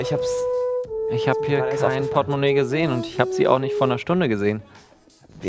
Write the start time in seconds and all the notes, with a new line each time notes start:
0.00 B4
0.87 A4
2.24 G#4
2.69 E4
3.12 F#4
3.57 G#4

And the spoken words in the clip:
ich hab's. Ich habe hier kein. Portemonnaie gesehen und ich habe sie auch nicht vor einer Stunde gesehen. Wie